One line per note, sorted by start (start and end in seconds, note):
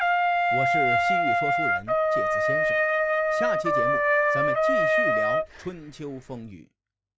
0.00 1.82 F5
1.87 3.64 D#5
3.64 4.55 D5
4.55 5.45 D#5